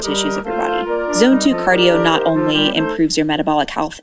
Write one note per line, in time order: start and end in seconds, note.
0.00 0.42 G3
0.00 0.43 G4
0.00 0.44 A#4
0.00 0.42 D#5
0.42 0.84 A3
0.42 1.26 F4
0.42 0.84 C5
0.42 0.86 F5
0.84 1.06 A#3
0.84 1.47 A#4
0.84 1.26 D5
1.06 1.27 D4
1.26 1.48 G3
1.26 1.47 D#4
1.26 1.68 D#5
1.48 1.69 F3
1.48 1.68 F4
1.48 1.68 A4
1.68 1.88 D#3
1.68 2.31 G4
1.68 2.31 A#4
1.68 2.11 D5
1.88 2.09 D3
2.10 2.31 D#3
2.10 2.52 C5
2.33 2.54 F3
2.33 2.73 F4
2.33 2.53 A4
2.52 2.75 G3
2.52 2.74 G4
2.52 2.73 A#4
2.73 2.97 A3
2.73 2.94 D#4
2.73 2.95 C5
2.73 2.97 C5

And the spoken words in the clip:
tissues of your body. Zone 2 cardio not only improves your metabolic health